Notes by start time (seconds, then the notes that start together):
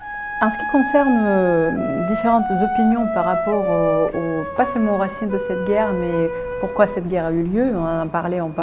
0.00 G#5
1.75 E5
2.35 F#5
2.96 E5
3.52 D5
4.11 C#5
5.28 B4